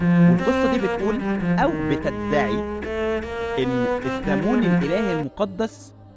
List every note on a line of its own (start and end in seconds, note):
0.00 0.39 F3
0.39 0.79 C4
0.79 0.99 A#3
1.00 1.20 G#3
1.20 1.40 G3
1.41 1.61 F3
1.62 2.01 D#3
2.01 2.82 G#3
2.84 3.22 A3
3.22 3.61 A#3
3.61 4.02 B3
4.02 4.23 C4
4.24 4.42 G3
4.42 4.62 G#3
4.62 4.82 F3
4.83 5.23 A#3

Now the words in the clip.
والقصة دي بتقول أو بتدعي إن الثمون الإلهي المقدس